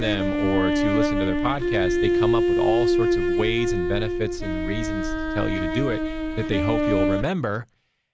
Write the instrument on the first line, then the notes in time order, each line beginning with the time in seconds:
viola
0.00 D#4
0.17 D4
1.59 F4
4.40 D#4
6.51 D4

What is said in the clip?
them or to listen to their podcast they come up with all sorts of ways and benefits and reasons to tell you to do it that they hope you'll remember.